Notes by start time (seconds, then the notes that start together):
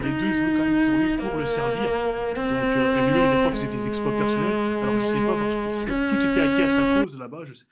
0.03 D#4
1.18 A#3
2.36 C4
3.52 G#3
5.88 C#4